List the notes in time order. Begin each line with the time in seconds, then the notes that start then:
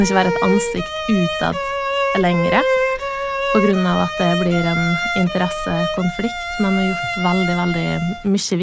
0.00 A#4
0.76 D#5
1.52 C#5
2.23 C5
2.98 C#5
3.73 D#5
4.50 F5
5.26 D#5
5.99 F5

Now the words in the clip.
ikke være et ansikt utad lenger. På grunn av at det blir en interessekonflikt, men hun har gjort veldig, veldig mye